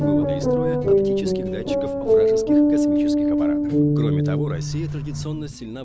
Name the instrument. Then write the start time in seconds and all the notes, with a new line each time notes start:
tuba
0.00 D4
0.21 C#4
0.43 B3
0.85 G3
1.23 F#3
1.66 C#4
2.05 A3
2.47 D4
3.70 D3